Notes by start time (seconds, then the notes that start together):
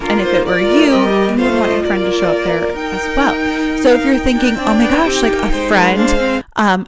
0.00 A#3 D4 F4 A#4
0.22 D#4 C5
0.46 F4 A#4 D5
0.69 A3
0.89 G3 G4 D#5
1.37 A3 F4 C5 F5
1.61 D#5
1.84 A#3 A#4 D5
2.74 D#4 G5
3.89 F5
4.12 G5
4.35 D4
4.55 C4 D4 D5
4.81 B3
5.04 C4 D#4 G4
5.30 A#3
5.51 G#3 C5
5.73 B4
5.95 D4 C5 F5
6.17 C4